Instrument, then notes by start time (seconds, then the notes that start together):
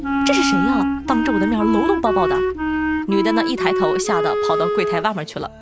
clarinet
0.00 C#4
1.04 D#4
1.55 E4
2.02 F#4
2.54 D#4
3.07 E4
3.55 F#4
4.03 G#4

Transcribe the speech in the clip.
这是谁呀？当着我的面搂搂抱抱的。”女的呢，一抬头，吓得跑到柜台外面去了。